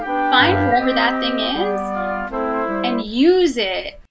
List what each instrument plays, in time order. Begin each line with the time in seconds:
0.00 bassoon B3, clarinet D4, oboe G4, flute G5
0.41 flute F5
0.75 clarinet C4, bassoon C4, flute D#5
1.53 bassoon G3, clarinet B3, flute D5
1.93 oboe F4
2.28 bassoon A3, clarinet C4, oboe E4, flute C5
2.65 bassoon G3, clarinet E4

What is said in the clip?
Find right. whatever that thing is and use it